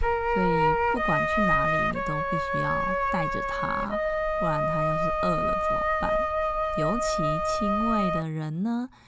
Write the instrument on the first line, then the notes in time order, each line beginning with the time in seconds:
flute
0.01 A#4
0.95 D#5
1.94 C#5
3.89 D#5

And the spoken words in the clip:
所以不管去哪里，你都必须要带着他，不然他要是饿了怎么办？尤其亲喂的人呢，